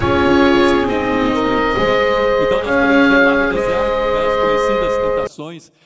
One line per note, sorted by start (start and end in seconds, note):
0.00 0.86 C#4
0.00 0.87 F4
0.00 1.33 G#4
0.00 0.87 C#5
0.86 1.74 C4
0.86 1.76 D#4
0.86 2.65 D#5
1.33 1.77 A#4
1.77 2.64 G#3
1.77 5.27 G#4
1.77 2.66 C5
2.64 3.53 C#4
2.64 3.52 C#5
2.64 3.53 F5
3.52 5.27 G#3
3.52 5.27 C5
3.52 5.27 D#5